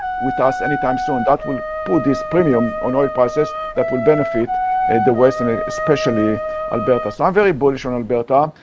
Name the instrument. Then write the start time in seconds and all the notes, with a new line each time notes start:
flute
0.00 F#5
1.38 D#5
3.75 E5
4.45 F#5
5.13 D#5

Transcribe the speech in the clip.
with us anytime soon. That will put this premium on oil prices that will benefit the West and especially Alberta. So I'm very bullish on Alberta.